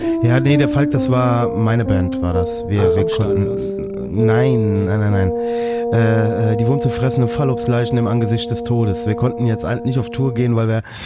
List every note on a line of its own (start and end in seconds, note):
0.00 0.46 E4
0.46 0.92 D4
0.93 1.38 C4
1.38 1.84 A#3
1.84 2.30 C4
2.30 2.76 A#3
2.77 3.23 A3
3.23 4.15 G3
4.15 5.07 A3
5.08 10.61 A#3